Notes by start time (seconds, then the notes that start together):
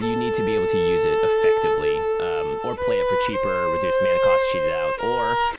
0.00 A4
2.77 B4
3.32 C5
4.97 A#4